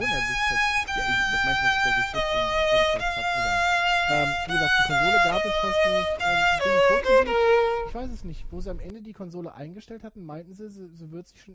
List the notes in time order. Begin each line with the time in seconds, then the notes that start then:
0.00 G#5
0.87 G5
2.13 D#5
2.99 F5
4.48 F#5
4.90 F5
5.31 D#5
6.19 F5
6.59 C#5
7.04 C5
7.25 A#4